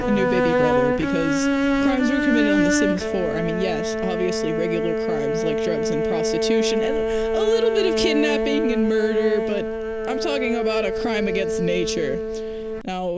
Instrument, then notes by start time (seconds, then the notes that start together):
cello
0.00 B3
1.02 C#4
1.98 D4
2.99 A3